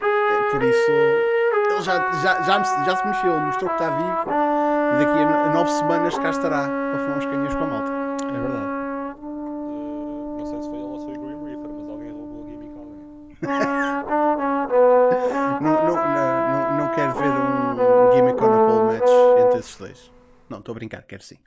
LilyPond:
\new Staff \with { instrumentName = "trombone" } { \time 4/4 \tempo 4 = 98 gis'4 ais'4. gis'8 fis'4~ | fis'2 e'4 d'4~ | d'2 cis'2~ | cis'2. d'4~ |
d'1~ | d'2 cis'4 d'8 cis'8 | b4 cis'8 dis'8 e'2 | cis'4 b4 a4 b4 | }